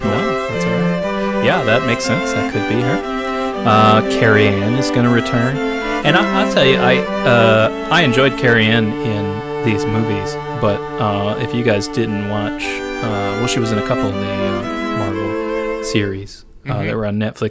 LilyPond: <<
  \new Staff \with { instrumentName = "violin" } { \time 4/4 \tempo 4 = 119 e''4 d''2 e''4 | f''4 g''8 f''8 e''4 d''4~ | d''2 e''4 f''4 | e''4 d''2 e''4~ |
e''4 fis''2.~ | fis''1~ | fis''4 g''4 f''4 e''4 | d''4 e''4 c''2 | }
  \new Staff \with { instrumentName = "violin" } { \time 4/4 c''2 b'4 c''4~ | c''4 g'2.~ | g'2. a'8 b'8 | c''2 b'4 a'4~ |
a'1~ | a'1~ | a'4 g'2.~ | g'8 f'8 e'2. | }
  \new Staff \with { instrumentName = "viola" } { \time 4/4 g'4 a'4 g'2 | c'4 d'4 c'4 b4 | c'4 d'4 c'4. d'8 | e'8 c'8 a'4 g'4 cis'4~ |
cis'4 d'2.~ | d'1~ | d'2. c'4 | b2 a2 | }
  \new Staff \with { instrumentName = "cello" } { \time 4/4 c'4 f4 g4 c'4 | a4 b4 c'4 g4 | a4 b4 ais4 a4 | g4 fis4 g4 a4~ |
a4 d2.~ | d1 | d'4 b2 c'4 | g4 gis4 a2 | }
>>